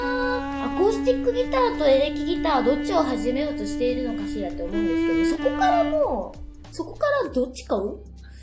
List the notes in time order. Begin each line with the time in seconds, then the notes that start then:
0.00 C#4
1.31 D4
4.73 E4
5.37 D4